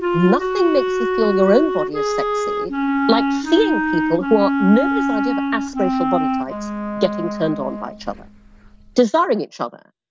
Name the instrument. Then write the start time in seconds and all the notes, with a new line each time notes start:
clarinet
0.00 F4
0.38 F#4
1.92 G#4
2.68 C#4
3.43 D#4
4.19 C#4
5.73 C4
6.46 G#3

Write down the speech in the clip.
Nothing makes you feel your own body is sexy like seeing people who are nobody's idea of aspirational body types getting turned on by each other, desiring each other,